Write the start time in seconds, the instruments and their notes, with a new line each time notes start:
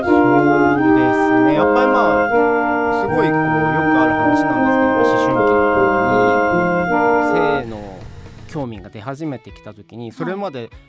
0.00 saxophone F4 A#4, clarinet F5
0.06 tuba D4
0.44 saxophone G#4
0.75 saxophone D#4, tuba D#4, clarinet G5
0.81 saxophone G4
1.54 tuba G#3, saxophone C5, clarinet F5
2.28 tuba A#3, saxophone D4 A#4
3.07 tuba D#3, saxophone D#4, clarinet G5
3.82 tuba D#4
4.22 tuba D4
4.55 tuba C4
4.63 saxophone C5
4.95 tuba A#3
5.34 tuba G#3, clarinet F5
5.75 tuba G3
6.09 tuba G#3
6.50 tuba F3
6.86 tuba A#3, saxophone D4 A#4
7.25 saxophone G#4